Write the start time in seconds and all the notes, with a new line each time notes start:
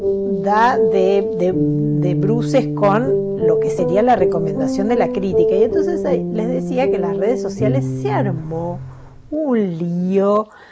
0.00 G3
0.72 A3
1.51 D3
3.05 G3
3.38 A3
3.77 B3
4.17 G3
4.54 C4
4.87 B3
5.31 A3
5.70 G3
6.06 F3
6.81 G3
7.58 C3